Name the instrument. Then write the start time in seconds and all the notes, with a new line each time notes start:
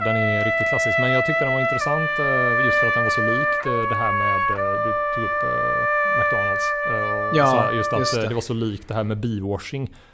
trumpet
0.00 E5
1.80 D5
3.64 C#5
4.57 D5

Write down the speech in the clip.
Den är riktigt klassisk. Men jag tyckte den var intressant eh, just för att den var så lik det, här med, eh, du tog upp eh, McDonalds. eh, Och Ja, just att just eh, det. det var så likt det här med biwashing.